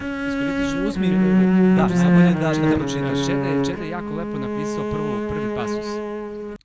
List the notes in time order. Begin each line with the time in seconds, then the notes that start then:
0.00 C#4
0.95 F#3
1.88 F3
2.32 D#3
2.79 C#3
3.75 G#3